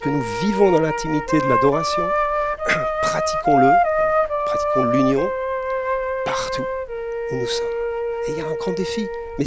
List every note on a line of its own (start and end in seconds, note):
0.00 1.27 A#4
1.27 1.70 C5
1.71 2.57 D5
2.57 3.43 D#5
3.43 3.84 F5
3.84 4.26 D#5
4.29 5.14 D5
5.16 6.87 C5
6.87 9.41 A#4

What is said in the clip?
que nous vivons dans l'intimité de l'adoration, pratiquons-le, hein, pratiquons l'union partout où nous sommes. Et il y a un grand défi, mais